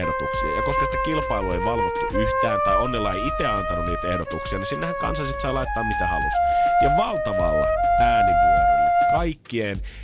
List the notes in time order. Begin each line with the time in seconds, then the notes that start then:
0.01 C5
1.40 A#4
2.13 C5
2.47 D5
2.82 D#5
4.24 C#5
5.65 G#5
6.33 F5
7.09 D#5
7.76 F5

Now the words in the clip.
ehdotuksia. Ja koska sitä kilpailua ei valvottu yhtään, tai Onnella ei itse antanut niitä ehdotuksia, niin sinnehän kansa sitten sai laittaa mitä halus. Ja valtavalla äänivyöryllä kaikkien